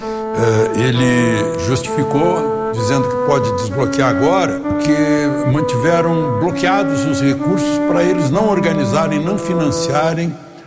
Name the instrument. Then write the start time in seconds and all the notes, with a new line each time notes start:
bassoon
0.00 A3
0.93 E3
1.83 A3
2.75 B3
3.68 C#4
4.62 D4
5.55 B3
6.45 C#4
7.38 D4
8.31 G3
9.23 E3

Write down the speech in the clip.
Eh, ele justificou dizendo que pode desbloquear agora, porque mantiveram bloqueados os recursos para eles não organizarem, não financiarem